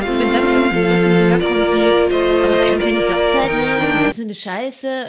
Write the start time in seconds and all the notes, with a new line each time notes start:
0.00 A3 C4 F4 F5
0.71 F3 F4 A4
1.39 A#3 A#4 D5
2.10 A3 C5 D#5
2.76 A#4 D5
2.83 A#3
3.43 D#3 D#4 G5
3.79 D4